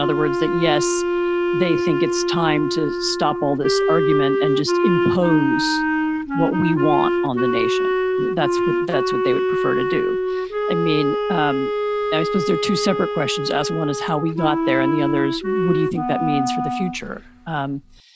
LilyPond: \new Staff \with { instrumentName = "clarinet" } { \time 4/4 \tempo 4 = 113 f'1~ | f'2~ f'8. g'4~ g'16~ | g'8. f'4 dis'2 cis'16~ | cis'16 dis'8 f'4 fis'2 f'16~ |
f'8. fis'2. gis'16~ | gis'1~ | gis'2. e'4~ | e'4 fis'4 b2 | }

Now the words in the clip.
other words that yes they think it's time to stop all this argument and just impose what we want on the nation that's what that's what they would prefer to do i mean um, I suppose there are two separate questions. As one is how we got there, and the other is what do you think that means for the future? Um,